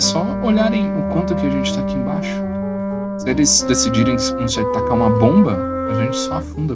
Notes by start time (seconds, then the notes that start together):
0.00 G3
3.57 C4
4.52 B3
5.48 C4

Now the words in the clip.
só olharem o quanto que a gente tá aqui embaixo. Se eles decidirem, não sei, tacar uma bomba, a gente só afunda